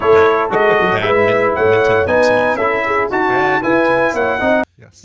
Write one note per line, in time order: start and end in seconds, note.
0.00 0.53 A3
0.00 0.50 E4
0.00 1.05 A4
0.00 0.50 C#5
0.50 0.78 G#3
0.50 1.01 F#4
0.50 1.01 D#5
0.79 1.01 F#3
1.01 1.53 G#3
1.01 2.06 E4
1.01 1.56 B4
1.01 1.52 E5
1.55 2.06 A3
1.55 2.08 C#5
1.55 2.06 F#5
2.06 2.55 B3
2.06 2.58 D#4
2.06 2.57 B4
2.06 2.56 G#5
2.55 3.06 C#4
2.55 3.10 E4
2.55 2.83 A4
2.55 3.08 E5
2.86 3.11 G#4
3.10 3.63 D#4
3.10 3.62 F#4
3.10 3.61 F#4
3.10 3.62 A5
3.61 4.40 E4
3.61 4.13 E4
3.61 4.13 B4
3.61 4.14 G#5
4.13 4.39 A#3
4.13 4.39 C#5
4.13 4.64 F#5
4.40 4.64 C4
4.40 4.64 D#4
4.40 4.64 D#5